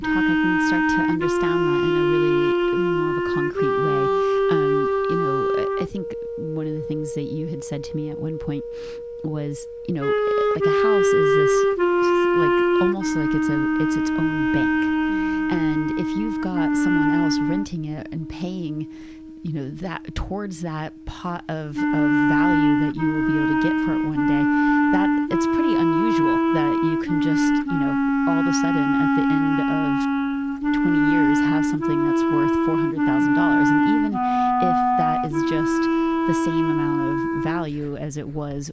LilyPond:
\new Staff \with { instrumentName = "clarinet" } { \time 4/4 \tempo 4 = 51 dis'4 f'2 g'4~ | g'4 ais'2.~ | ais'8 gis'8 g'4 f'4 dis'4~ | dis'2 d'4 dis'4~ |
dis'2~ dis'8 d'4 dis'8~ | dis'8 d'4 e'4. d'8 cis'8~ | cis'2 d'4 e'4 | d'4 b4 e'2 | }